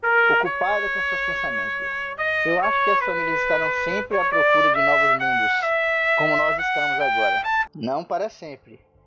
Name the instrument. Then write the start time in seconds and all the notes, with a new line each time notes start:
trumpet
0.02 A#4
0.44 C#5
2.17 D#5
2.62 C#5
3.00 B4
4.11 C#5
4.31 D5
4.74 E5
5.19 F#5
5.62 E5
6.58 F#5
7.00 G5
7.44 A5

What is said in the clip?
ocupada com seus pensamentos. Eu acho que as famílias estarão sempre à procura de novos mundos, como nós estamos agora. Não para sempre,